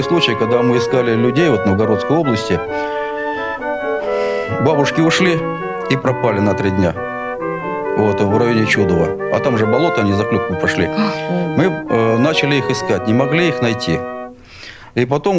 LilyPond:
<<
  \new Staff \with { instrumentName = "trumpet" } { \time 4/4 \tempo 4 = 134 cis''2. fis''4 | d''4 e''8 fis''16 g''16 fis''8 d''8 a''4 | fis''4 e''4. d''4 cis''8~ | cis''4. b'2 d''8~ |
d''8 c''4 b'4 a'4 g'8~ | g'8 d''4 f''4 d''4 g''8~ | g''2~ g''8 gis''4 ais''8~ | ais''4 dis''2. | }
  \new Staff \with { instrumentName = "horn" } { \time 4/4 gis'4 ais'4. b'8 cis''4 | b'4 a'2. | d''2 cis''4 b'4~ | b'8 ais'4 fis'2 b'8~ |
b'4 a'4 g'4 fis'8 d'8~ | d'8 ais'4 c''4 ais'4.~ | ais'2~ ais'8 cis''4. | b'8 cis''8 b'2. | }
  \new Staff \with { instrumentName = "trombone" } { \time 4/4 f'2 fis'2~ | fis'4 e'4 d'4. e'8 | d'8 cis'8 b4 cis'8 d'8 fis'8 g'8 | cis'8 fis'8 e'8 d'2 fis'8~ |
fis'8 g'8 d'2~ d'16 c'16 ais8~ | ais8 g'4 f'2 dis'8~ | dis'2~ dis'8 f'4 fis'8~ | fis'1 | }
  \new Staff \with { instrumentName = "tuba" } { \time 4/4 cis'4 ais4 fis8 gis8 ais4 | b4 cis'4 d'4. cis'8 | b8 a8 gis4 ais8 b4 e8~ | e8 fis4 b,2 b8~ |
b8 e8 fis8 g4 d4 g8~ | g4. a4 ais4 dis8~ | dis4. dis'4 cis'8 b8 ais8 | gis8 fis8 b2. | }
>>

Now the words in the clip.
случаи, когда мы искали людей вот, в Новгородской области. Бабушки ушли и пропали на три дня. Вот, в районе Чудова. А там же болото, они за клюкву пошли. Мы э, начали их искать, не могли их найти. И потом